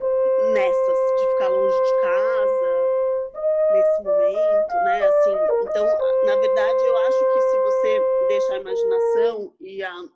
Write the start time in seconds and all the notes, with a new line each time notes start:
0.00 C5
3.34 D#5
4.04 D5
4.34 D#5
4.68 F5
5.00 D5
5.33 D#5
5.49 A#4
5.66 D#5
5.99 C5
8.67 A#4